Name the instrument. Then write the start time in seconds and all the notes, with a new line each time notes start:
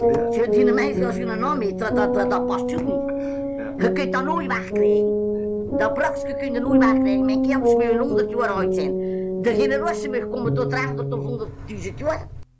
tuba
0.00 A#3
0.45 G#3
0.94 F#3
1.90 B3
2.84 C#4
3.78 F#3
4.71 G#3
5.71 C#4
6.67 C4
7.61 A#3
8.10 G#3
8.55 F#3
9.51 G#3
10.44 C#3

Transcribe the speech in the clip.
Ja. Je die meisje als je een naam heeft, dat, dat, dat, past ook niet. Ja. Je kunt dat nooit wegkrijgen. Nee. Dat brakske kun je nooit wegkrijgen. Mijn kinders moeten 100 jaar oud zijn. De generatie mag komen tot 300 of 100.000 jaar.